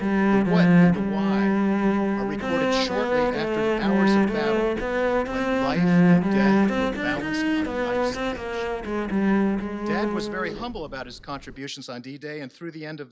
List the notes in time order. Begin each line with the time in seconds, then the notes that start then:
0.00 G3
0.46 F3
0.95 G3
2.41 C4
2.87 B3
3.33 A3
3.81 G3
4.28 A3
4.80 B3
5.26 C4
5.75 F3
6.22 G3
6.69 C4
6.95 D4
7.20 D#4
7.65 B3
8.14 C4
8.35 A#3
8.85 G#3
9.10 G3
9.59 G#3